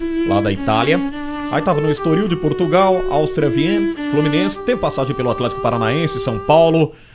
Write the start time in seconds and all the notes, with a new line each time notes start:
0.00 E4
0.56 C#4
1.12 D4
1.70 A4
1.97 G4
2.27 F#4
3.38 E4
3.96 D4
4.54 G4